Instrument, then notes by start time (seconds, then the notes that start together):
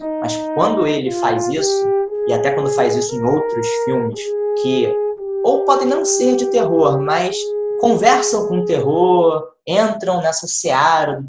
horn
0.00 D#4
1.04 F4
1.55 G4
2.07 G#4
3.08 A#4
4.13 G#4
5.17 G4
7.27 G#4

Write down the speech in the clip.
Mas quando ele faz isso, e até quando faz isso em outros filmes que ou podem não ser de terror, mas conversam com o terror, entram nessa seara do